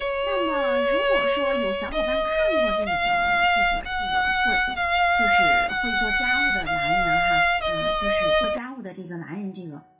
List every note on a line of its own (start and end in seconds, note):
0.00 1.90 C#5
1.91 2.86 D#5
2.86 3.81 F5
3.85 4.76 F#5
4.76 5.68 F5
5.68 6.64 F#5
6.66 7.61 F5
7.61 8.56 D#5